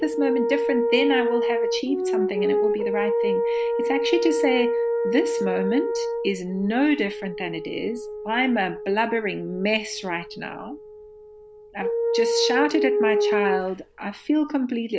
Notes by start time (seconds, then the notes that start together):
0.00 A#4
1.85 F#4
2.31 G#4
2.79 A#4
6.45 G#4
11.80 A#4
12.70 G#4